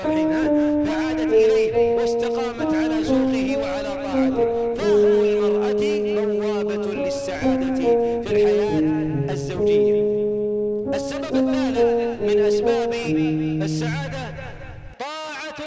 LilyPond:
\new Staff \with { instrumentName = "tuba" } { \time 4/4 \tempo 4 = 138 dis'4 d'4 dis'4 a4 | ais2 dis'4 c'4 | cis'4. c'8 ais4 gis4~ | gis1 |
cis'4 c'4 ais4 gis4 | dis4 cis4 gis2~ | gis4 cis'4 c'4 ais4 | gis4 ais4 dis2 | }